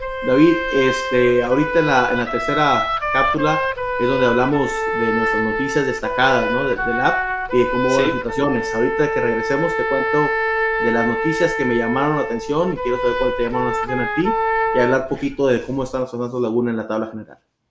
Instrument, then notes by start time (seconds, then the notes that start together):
oboe
0.00 C5
1.49 B4
2.25 E5
3.00 D5
3.37 C5
3.76 B4
4.51 A4
6.02 B4
6.76 F#4
7.49 B4
8.27 A4
12.75 B4
13.51 A4
13.86 G#4
14.24 A4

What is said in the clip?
David, este, ahorita en la, en la tercera cápsula es donde hablamos de nuestras noticias destacadas, ¿no? del app y de cómo van las situaciones. Ahorita que regresemos te cuento de las noticias que me llamaron la atención y quiero saber cuál te llamaron la atención a ti y hablar un poquito de cómo están los Santos Laguna en la tabla general.